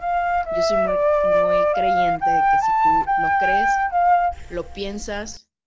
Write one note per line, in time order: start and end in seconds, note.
0.00 0.43 F5
0.45 0.86 E5
0.86 1.73 D5
1.73 2.17 F5
2.20 2.60 G5
2.60 3.04 A5
3.06 3.91 G5
3.91 4.34 F5